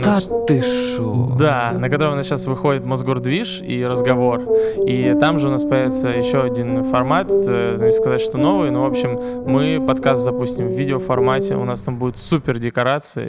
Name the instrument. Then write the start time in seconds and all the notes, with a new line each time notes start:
tuba
0.00 F#3
0.29 A#3
0.57 B3
1.12 B2
1.68 F#3
3.93 B3
4.46 A3
4.75 G3
5.01 D4
5.83 C4
6.11 B3
6.67 C4
7.27 G3
7.78 A3
8.36 D4
8.89 B3
9.45 C4
10.02 B3
10.56 F#3
11.14 G3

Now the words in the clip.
Да наш... ты шо? Да, на котором у нас сейчас выходит Мосгордвиж и разговор. И там же у нас появится еще один формат, э, не сказать, что новый, но, в общем, мы подкаст запустим в видеоформате, у нас там будет супер декорации,